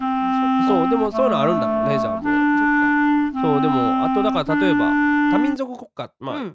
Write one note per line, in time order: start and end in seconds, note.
0.00 1.10 C4
1.11 2.22 A3
2.22 3.31 D4
3.31 4.42 C4
4.46 5.56 D4